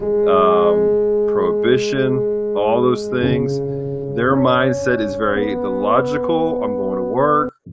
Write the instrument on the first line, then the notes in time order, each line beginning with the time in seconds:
tuba
0.00 G#3
3.21 C#3
4.30 C#4
5.35 B3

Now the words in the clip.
um, Prohibition, all those things their mindset is very the logical i'm going to work